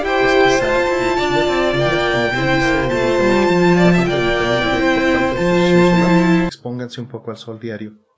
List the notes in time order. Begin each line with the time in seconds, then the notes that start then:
0.00 E4 G4 G5
0.06 C5
0.59 F4 A5
0.89 E4
1.16 D4 D5
1.47 C4
1.75 A#3 G5
2.34 C4 E4 C5
2.60 A#3
2.89 A3 F4 A5
3.20 G3
3.48 F3
3.76 D5
3.93 E5
4.05 A#3 D5 G5
4.62 C4 E4
4.79 C5
5.36 F3 F4 A5
5.93 E4